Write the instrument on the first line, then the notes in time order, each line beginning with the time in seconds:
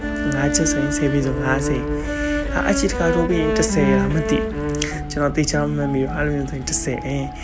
cello
0.00 D4
1.23 D3
2.05 D4
2.48 C#4
2.91 B3
3.30 A3
3.69 G3
4.13 A3
4.51 D3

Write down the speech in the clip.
9ချက်ဆိုရင်10ပင်ဆို90အာအချစ်တကာထိုးပြီးရင်30လားမသိ ကျွန်တော်တေချာမှတ်မိတော့အဲ့လိုမျိုးဆိုရင်30အဲ